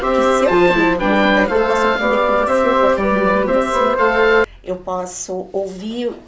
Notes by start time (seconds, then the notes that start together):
0.00 C4 G4 C5 E5
0.46 F3 F4 A5
0.73 E4
0.98 G3 D4 B4 G5
1.47 A3 A4 C5 F5
1.99 B3 G4 D5
2.46 C4 C5 E5
2.96 G3 B4 D5
3.46 C4 C5 E5
3.73 B3
3.97 A3 A4 F5